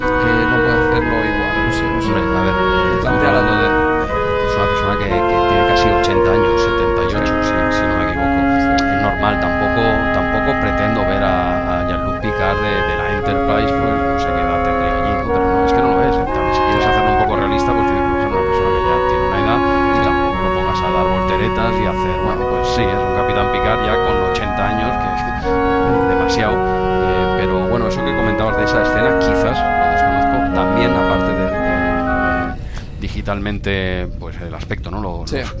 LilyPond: <<
  \new Staff \with { instrumentName = "flute" } { \time 4/4 \tempo 4 = 59 b'2 cis''4 dis''4~ | dis''4 f''4 cis''4 dis''4 | f''4 dis''2. | gis''4 f''2 fis''4 |
gis''8 fis''8 gis''4 ais''4 gis''4 | ais''2 fis''2 | gis''4 fis''2 cis''4 | dis''4 f''4 dis''2 | }
  \new Staff \with { instrumentName = "oboe" } { \time 4/4 fis'4 gis'4 ais'4 fis'4 | b'4 c''4 ais'4 gis'4~ | gis'1 | c''4 cis''2. |
c''4 cis''2.~ | cis''2 dis''2~ | dis''4 cis''8 b'8 ais'4. gis'8 | fis'4 gis'4 ais'4 gis'8 fis'8 | }
  \new Staff \with { instrumentName = "clarinet" } { \time 4/4 dis'4. e'4 fis'8 dis'4 | gis'4 f'2 dis'4 | cis'4 c'2. | gis'2. cis'4 |
fis'4 f'4 fis'4 f'4 | fis'1 | b4 cis'4 fis'4. e'8 | dis'8 cis'8 b8 cis'4. c'4 | }
  \new Staff \with { instrumentName = "bassoon" } { \time 4/4 b8 ais8 gis4 fis4 b8 ais8 | gis4 a4 ais4 c'4 | cis'4 gis2.~ | gis4 cis'4 c'4 ais4 |
dis'4 cis'4 ais8 b8 cis'4 | fis2 b4. ais8 | gis4 ais4 fis2 | b8 ais8 gis4 fis4 gis4 | }
>>